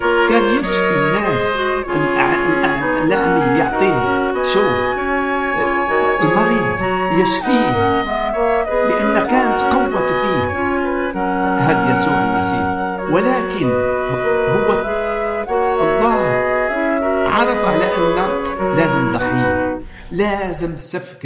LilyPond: <<
  \new Staff \with { instrumentName = "flute" } { \time 4/4 \tempo 4 = 97 cis''4 dis''2 cis''4~ | cis''4 fis''2 gis''4~ | gis''2. ais''4 | fis''4 e''4 dis''4 fis''4 |
gis''2 fis''2~ | fis''4 cis''4 dis''2 | e''4 fis''8 e''8 dis''4 e''4 | dis''4 cis''2 b'4 | }
  \new Staff \with { instrumentName = "oboe" } { \time 4/4 ais'8 c''8 cis''4 c''4 gis'4~ | gis'4 fis'8 gis'8 ais'4 dis''4 | cis''1 | dis''4. cis''8 b'4 ais'4 |
dis''4 cis''8 b'8 ais'2~ | ais'2 b'2~ | b'4 cis''4 gis'4. ais'8 | b'2 ais'4 fis'4 | }
  \new Staff \with { instrumentName = "clarinet" } { \time 4/4 f'4 ais'4 gis'8 fis'8 f'4~ | f'8 dis'8 cis'4 fis'2~ | fis'4 f'8 fis'8 gis'4 fis'8 e'8 | dis'8 cis'8 b8 ais8 gis'4 fis'4~ |
fis'4 f'4 cis'2~ | cis'4 fis'2. | gis'4 fis'2 e'8 fis'8 | gis'2 fis'8 e'8 dis'4 | }
  \new Staff \with { instrumentName = "bassoon" } { \time 4/4 ais4 fis4 gis4 cis4 | cis'8 b8 ais4 dis'8 cis'8 b4 | cis'4 cis8 dis8 f4 fis4 | b8 ais8 gis8 ais8 b8 cis'8 dis'8 cis'8 |
b4 cis'4 fis2~ | fis2 b4 ais4 | gis4 ais4 b4 cis'4 | gis8 fis8 e8 cis8 fis4 b,4 | }
>>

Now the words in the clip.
كان يشفي الناس الأعمي يعطيه شوف المريض يشفيه لأن كانت قوة فيه هذا يسوع المسيح. ولكن هو الله عرف على أن لازم ضحية لازم سفك